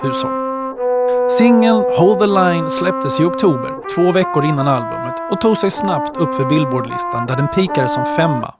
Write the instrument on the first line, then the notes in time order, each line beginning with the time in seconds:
trombone
0.00 C4
0.75 B3
2.27 C4
3.83 G4
4.21 F4
4.56 E4
5.74 D4
6.13 C4
6.88 F4
7.28 E4
7.68 D4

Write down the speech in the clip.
hushåll. Singeln Hold the Line släpptes i oktober, två veckor innan albumet och tog sig snabbt upp för Billboardlistan där den pikade som femma